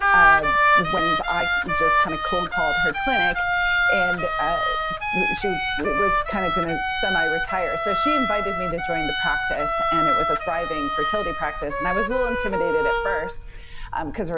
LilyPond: \new Staff \with { instrumentName = "oboe" } { \time 4/4 \tempo 4 = 144 g'4 d''4 dis''4 f''4 | d''4 dis''4 f''4 g''4 | f''2 dis''2 | gis''4 fis''4 d''4 e''4 |
fis''2 e''2~ | e''4 fis''2 e''4~ | e''4 dis''2. | cis''4 b'4 ais'2 | }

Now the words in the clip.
uh, when I just kind of cold called her clinic, and uh, she was kind of going to semi retire. So she invited me to join the practice, and it was a thriving fertility practice. And I was a little intimidated at first because um, there